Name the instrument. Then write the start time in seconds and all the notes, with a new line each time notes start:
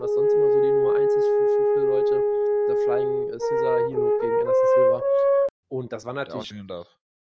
horn
0.00 G#4
3.39 A#4
3.93 G#4
4.20 A#4
4.45 C5
4.98 C#5